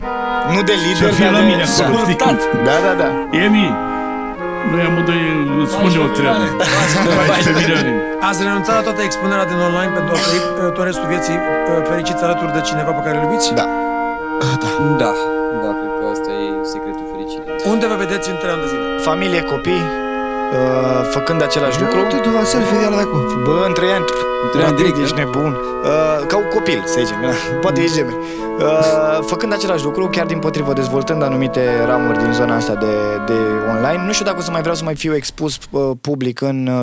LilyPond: <<
  \new Staff \with { instrumentName = "flute" } { \time 4/4 \tempo 4 = 55 b'4 ais'2 gis'4 | cis''2 c''4 ais'4 | c''4 d''4 dis''4 f''4~ | f''4 g''2.~ |
g''2 gis''4 e''4~ | e''4 dis''2. | b'2 cis''2~ | cis''4 b'4 cis''2 | }
  \new Staff \with { instrumentName = "oboe" } { \time 4/4 ais'8 gis'4. g'4 dis'4 | gis'4 ais'4. gis'4 g'8 | gis'2 g'4 c''4 | ais'1 |
dis''2. cis''4~ | cis''4 b'2~ b'8 a'8 | gis'2 a'2~ | a'4 fis'4 f'2 | }
  \new Staff \with { instrumentName = "clarinet" } { \time 4/4 b8 dis'8 e'8 ais8 dis'8 cis'8 c'4 | f'4 dis'2.~ | dis'4 f'4 dis'2 | d'4 dis'2. |
ais'2 gis'2 | fis'1 | e'1 | a4 d'4 gis2 | }
  \new Staff \with { instrumentName = "bassoon" } { \time 4/4 gis4 cis4 dis4 gis,4 | f4 g4 gis4 dis4 | gis4 g8 f8 c'8 ais8 gis4 | ais4 dis2. |
dis'4 cis'4 c'4 cis'8 b8 | ais4 b2 b,4 | e2 a4. g8 | fis8 e8 d4 cis2 | }
>>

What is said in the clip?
Nu de să lider, fie dar la de mine acolo, știi? sculptat. Da, da, da. Emi, noi amândoi îți spune o treabă. 14 milioane. Ați renunțat la toată expunerea din online pentru a trăi uh, tot restul vieții uh, fericiți alături de cineva pe care îl iubiți? Da. Da, da, cred că asta e secretul fericirii. Unde vă vedeți în trei ani de zile? Familie, copii, uh, făcând același lucru. Te dura selfie de ala de acolo. Bă, în trei ani. În trei ani direct, ești da? nebun. Uh, ca un copil, să zicem. că na, Poate ești gemeni. Uh, făcând același lucru, chiar din potrivă, dezvoltând anumite ramuri din zona asta de, de online. Nu știu dacă o să mai vreau să mai fiu expus uh, public în uh,